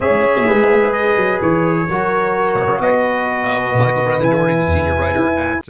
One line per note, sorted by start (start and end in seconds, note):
0.00 0.46 C#4
0.00 1.88 G#4
0.00 0.46 C#5
0.00 0.92 E5
0.46 1.16 G#3
0.46 1.87 B4
0.92 1.39 D#5
1.16 1.39 F#3
1.41 1.88 E3
1.41 2.80 C#5
1.88 2.79 F#3
1.88 4.21 F#4
1.88 2.82 A#4
2.79 3.72 B3
2.79 5.61 B4
2.79 4.21 D#5
3.73 4.19 B2
4.19 4.66 E3
4.19 5.61 E4
4.19 5.61 G#5
4.66 5.13 E2
5.15 5.61 E4